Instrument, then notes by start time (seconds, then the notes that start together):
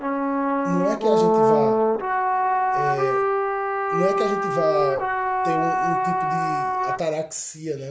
trombone
0.00 C#4
0.99 A3
2.00 F#4
2.97 G4
4.99 F#4